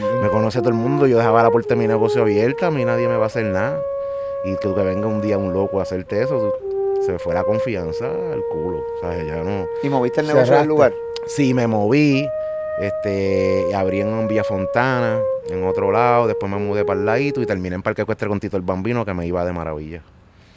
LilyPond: \new Staff \with { instrumentName = "horn" } { \time 4/4 \tempo 4 = 109 c''4 f'4 ais'4 gis'4~ | gis'8 ais'8 c''4 cis''2~ | cis''2. c''4 | g'4 c''4 ais'2~ |
ais'1~ | ais'2 dis''2 | c''4 cis''2 c''4 | ais'2 gis'2 | }